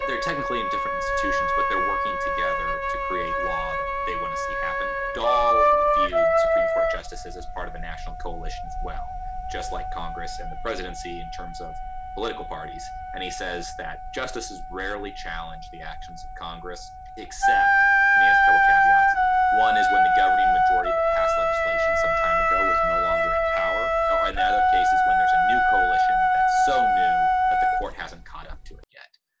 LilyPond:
\new Staff \with { instrumentName = "flute" } { \time 4/4 \tempo 4 = 69 cis''1~ | cis''2 d''4 e''4 | fis''1~ | fis''1~ |
fis''1 | g''2 fis''2 | e''1 | fis''1 | }